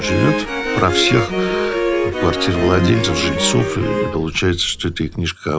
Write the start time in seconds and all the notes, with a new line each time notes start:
0.00 G#3 D#4 C5 G#5
0.43 A#3 C#4 A#4 F#5
0.64 C4 D#4
0.85 C#4 F4 G#4 F5
1.05 A#3 C#5
1.28 F#3 F#4 A#4 D#5
1.50 G#3
1.69 A#3 F4 C#5
1.91 G#4
2.11 B3 D#4 F#4 D#5
2.32 A#3 C#4
2.51 A3 C4 F4
2.75 F3
2.93 A#3 C#4 C#5
3.15 G#3
3.35 G3 D#4 A#4
3.57 D#3 G4
3.77 G#3 G#4 C5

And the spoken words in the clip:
живет, про всех квартир владельцев, жильцов, и получается, что это и книжка